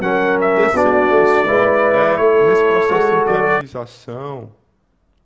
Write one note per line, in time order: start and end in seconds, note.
0.00 0.72 F#3
0.00 0.73 C#4
0.00 0.74 A#4
0.00 0.38 F#5
0.40 0.76 E5
0.73 1.09 B3
0.73 1.47 D4
0.73 1.46 F#4
0.73 2.17 D5
1.09 1.45 A3
1.45 2.17 G#3
1.45 2.89 E4
1.45 2.18 B4
2.17 2.89 A3
2.17 3.61 A4
2.17 3.25 C#5
2.89 3.25 G#3
2.89 3.61 F#4
3.26 3.61 F#3
3.26 3.61 D5